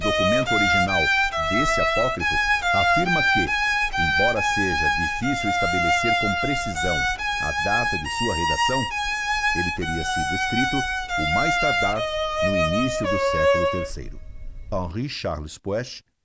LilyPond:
\new Staff \with { instrumentName = "violin" } { \time 4/4 \tempo 4 = 138 dis''4 f''4 g''4 e''4~ | e''4 gis''4 f''4 g''4 | gis''4 g''4 gis''2 | f''2.~ f''8 fis''8~ |
fis''8 gis''2 ais''4.~ | ais''8 gis''2 fis''4.~ | fis''4. f''2 dis''8~ | dis''2 cis''2 | }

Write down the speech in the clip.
documento original desse apócrifo, afirma que, Embora seja difícil estabelecer com precisão a data de sua redação, ele teria sido escrito, o mais tardar, no início do século III. Henri Charles Puech,